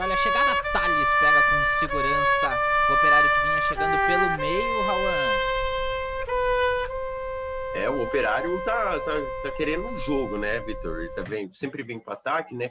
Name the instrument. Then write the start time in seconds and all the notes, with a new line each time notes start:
oboe
0.00 C#5
0.63 D5
1.88 C#5
2.49 D5
3.75 G4
4.38 C5
6.27 B4
6.88 C5